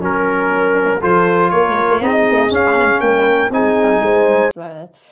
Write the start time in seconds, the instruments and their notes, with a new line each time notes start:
0.00 tuba F#3, trombone C#4, horn A#4, trumpet A#4
1.00 tuba F3, trombone F4, horn A4, trumpet C5
1.50 tuba A#3, horn A#4, trumpet C#5
2.00 tuba C4, trombone D#4, horn G#4, trumpet D#5
2.49 trombone C#4, tuba C#4, trumpet F5
3.00 tuba A#3, horn A#4, trumpet G5
3.49 tuba C4, trombone D#4, horn G#4, trumpet G#5
4.01 tuba G#3, horn C5